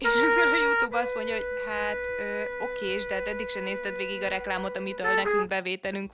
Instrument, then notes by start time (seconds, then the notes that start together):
trumpet
0.03 A#4
0.90 B4
5.03 A4
5.25 G#4